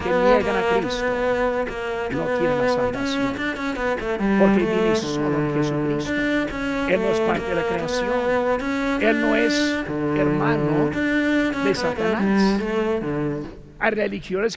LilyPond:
\new Staff \with { instrumentName = "cello" } { \time 4/4 \tempo 4 = 143 b4 ais4 b2 | ais4 b2 cis'4 | d'8 cis'8 b8 a8 g4 a4 | d2~ d8 d'4 cis'8~ |
cis'8 a4 ais4 b4.~ | b8 cis'4 d'2 d8~ | d2 d'4. cis'8 | b8 a8 g4 a4 d4 | }